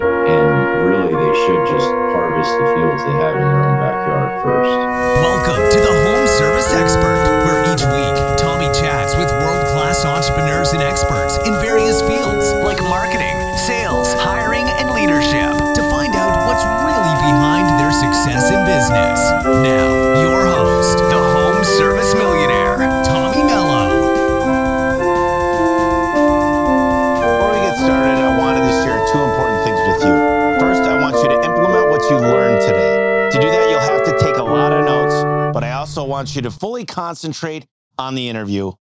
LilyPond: <<
  \new Staff \with { instrumentName = "trumpet" } { \time 4/4 \tempo 4 = 54 ais'4 cis''2. | dis''4 e''4 fis''4 f''4~ | f''2~ f''8 fis''4 a''8~ | a''1~ |
a''8 g''8 f''8 e''4 d''4.~ | d''8 g''2 a''4.~ | a''8 g''4. a''4 f''4 | d''4 e''2 d''4 | }
  \new Staff \with { instrumentName = "horn" } { \time 4/4 f'4 ais'2. | b'4 c''2 cis''4~ | cis''1~ | cis''8 d''2 e''4 f''8~ |
f''8 d''4 c''2 b'8~ | b'8 c''2. d''8~ | d''4 c''8 ais'8 a'2 | d''2 cis''4 a'4 | }
  \new Staff \with { instrumentName = "trombone" } { \time 4/4 cis'4 f'2 fis'4~ | fis'4 gis'4 a'4 gis'4~ | gis'2~ gis'8 cis'4 fis'8~ | fis'2~ fis'8 f'4.~ |
f'8 d'4 g'4 a'4 g'8 | f'8 e'8 f'8 g'8 e'8 f'4.~ | f'4 e'2 d'8 e'8 | f'4 ais'4 a'8 g'8 fis'4 | }
  \new Staff \with { instrumentName = "tuba" } { \time 4/4 ais4. b8 ais4 fis4 | b4 gis4 e8 dis8 cis4~ | cis4. cis'4 a8 gis8 fis8~ | fis8 b8 cis'8 d'4 cis'4 d'8~ |
d'8 b4 c'4 f4 g8~ | g8 c'8 d'8 e'8 c'8 f'8 e'8 d'8 | c'8 ais8 c'4 cis'4 d'8 c'8 | ais8 a8 g4 a4 d4 | }
>>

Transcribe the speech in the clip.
and really they should just harvest the fields they have in their own backyard first. Welcome to the Home Service Expert, where each week Tommy chats with world class entrepreneurs and experts in various fields like marketing, sales, hiring, and leadership to find out what's really behind their success in business. Now, your host, the Home Service Millionaire, Tommy Mello. Before we get started, I wanted to share two important things with you. First, I want you to implement what you learned today. To do that, you'll have to take a lot of notes, but I also want you to fully concentrate on the interview.